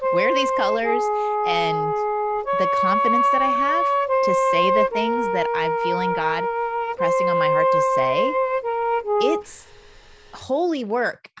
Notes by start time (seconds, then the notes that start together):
0.00 C5
0.81 G#4
2.44 C#5
4.07 C5
4.90 A#4
6.97 C5
8.62 A#4
9.02 G#4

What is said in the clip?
Wear these colors and the confidence that I have to say the things that I'm feeling God pressing on my heart to say, it's holy work.